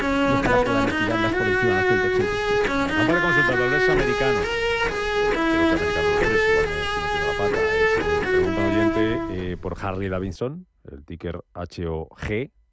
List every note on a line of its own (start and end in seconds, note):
0.00 0.44 C#4
0.45 0.66 B3
0.66 0.88 C#4
0.91 1.10 D#4
1.10 1.32 E4
1.33 2.20 F#4
2.20 2.65 G#4
2.67 2.89 C#4
2.89 3.10 D#4
3.10 3.53 F4
3.53 3.97 F#4
3.99 4.43 G#4
4.43 4.87 A#4
4.88 5.33 G#4
5.34 5.77 E4
5.77 6.21 G#4
6.24 6.64 A4
6.64 7.53 G#4
7.54 7.98 A4
8.00 8.22 G#4
8.23 8.44 F#4
8.44 9.33 E4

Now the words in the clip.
y ojalá pueda liquidarlas por encima de los 185. Venga, para consultar valores americanos. Sí. Creo que americanos los tres, igual me estoy metiendo la pata. Es, eh, pregunta un oyente eh, por Harley Davidson, el ticker HOG